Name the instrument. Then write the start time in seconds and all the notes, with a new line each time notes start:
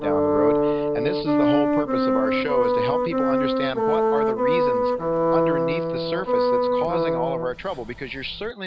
bassoon
0.00 D3
1.24 D4
1.86 C4
2.46 B3
3.10 C4
3.74 A3
4.35 B3
4.98 E3
6.24 B3
6.86 E3